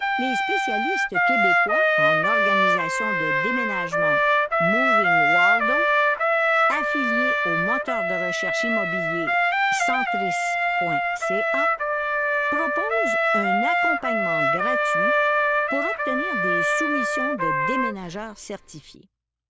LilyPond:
\new Staff \with { instrumentName = "trumpet" } { \time 4/4 \tempo 4 = 107 g''2 f''4 dis''4 | d''4 c''2 d''4 | e''4 f''4 d''4 e''4 | d''2 e''2~ |
e''8 f''8 g''8 f''16 g''16 f''2 | e''4 d''2 e''4 | f''4 e''4 d''2 | e''8 d''2~ d''8 c''4 | }